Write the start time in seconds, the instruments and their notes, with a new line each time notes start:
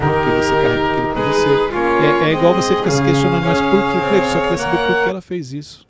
0.00 double bass D#3, saxophone D#4, violin G4, oboe A#4
1.15 double bass G#3, violin G#4, oboe B4
1.69 double bass A#3, saxophone C#4, violin F4, oboe C#5
2.28 double bass G#3, saxophone C4, violin G#4, oboe D#5
2.86 double bass C#3, saxophone C#4, oboe F5
3.41 double bass C#4, saxophone G#4, violin C#5
3.99 double bass C4
4.56 double bass A#3, saxophone A#4, oboe F#5